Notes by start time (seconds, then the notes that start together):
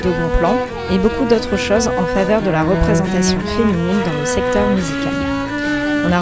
0.00 B3
0.68 A#3
1.36 B3
2.40 D#3
2.70 E3
3.06 F#3
3.41 G#3
3.73 A#3
4.08 B3
4.80 C#4
5.49 D4